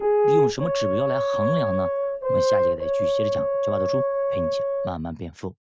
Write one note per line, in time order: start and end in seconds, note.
0.00 0.53 G#4
0.57 2.21 C#5
2.21 2.76 C5
2.78 4.96 C#5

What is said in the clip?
用什么指标来衡量呢？我们下节给大家继续接着讲，教爸读书陪你一起慢慢变富。